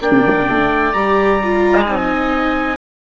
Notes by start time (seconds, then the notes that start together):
0.00 A#3 D4 D5 G5
0.47 A3
0.93 G3 G4 A#5
1.43 F4
1.85 C4 D#4 D#5 G#5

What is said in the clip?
say about him? Um,